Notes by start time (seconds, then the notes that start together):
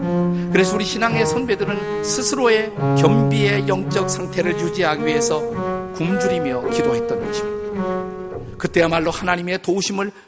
0.00 F3
0.55 F#3
1.11 D#3
1.66 G#3
2.77 C#3
3.88 F#3
4.43 G#3
4.97 A#3
5.54 F#3
6.08 B3
6.67 A#3
7.23 G#3
7.77 F#3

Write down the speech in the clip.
그래서 우리 신앙의 선배들은 스스로의 겸비의 영적 상태를 유지하기 위해서 굶주리며 기도했던 것입니다. 그때야말로 하나님의 도우심을